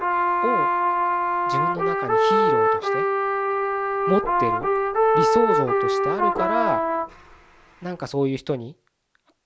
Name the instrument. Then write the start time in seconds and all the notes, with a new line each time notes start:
trombone
0.00 F4
1.79 G4
2.08 A4
2.82 G4
4.25 F4
4.63 G4
4.94 A4
5.67 G4
6.18 F4
6.37 E4